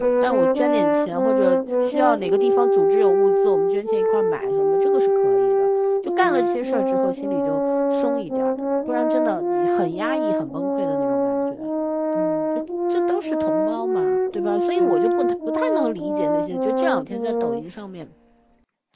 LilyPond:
\new Staff \with { instrumentName = "horn" } { \time 4/4 \tempo 4 = 109 b8 c'8 d'4 c'4 b8 d'8 | g'2. a'4 | g'2. f'4 | c'4 cis'2 c'8 cis'8 |
dis'4 f'4 dis'4 cis'4~ | cis'4 dis'2 f'4 | dis'4 fis'4 f'2 | dis'4 d'4 c'4 ais4 | }